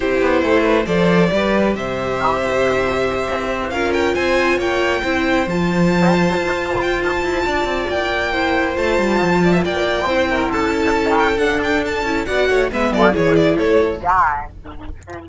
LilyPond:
<<
  \new Staff \with { instrumentName = "violin" } { \time 4/4 \tempo 4 = 137 c''2 d''2 | e''1~ | e''8 f''8 g''8 gis''4 g''4.~ | g''8 a''2. g''8 |
a''2 g''2 | a''2 g''2 | a''4. g''8 fis''8 g''8 a''4 | fis''4 e''8 d''8 cis''8 d''8 cis''4 | }
  \new Staff \with { instrumentName = "violin" } { \time 4/4 g'4 a'8 b'8 c''4 b'4 | c''1~ | c''8 ais'4 c''4 cis''4 c''8~ | c''1~ |
c''4 d''2 c''4~ | c''4. d''16 e''16 d''4 c''8 ais'8 | a'1 | d''8 cis''8 b'8 a'8 gis'4 a'4 | }
  \new Staff \with { instrumentName = "viola" } { \time 4/4 e'2 a'4 g'4~ | g'1~ | g'8 f'2. e'8~ | e'8 f'2.~ f'8~ |
f'2. e'4 | f'2. e'4~ | e'2 d'4. e'8 | fis'4 b4 e'2 | }
  \new Staff \with { instrumentName = "cello" } { \time 4/4 c'8 b8 a4 f4 g4 | c2.~ c8 c'8~ | c'8 cis'4 c'4 ais4 c'8~ | c'8 f2 f'4.~ |
f'8 e'8 d'8 c'8 ais2 | a8 g8 f4 ais4 c'4 | cis'2 d'4. cis'8 | b8 a8 gis8 fis8 e4 a4 | }
>>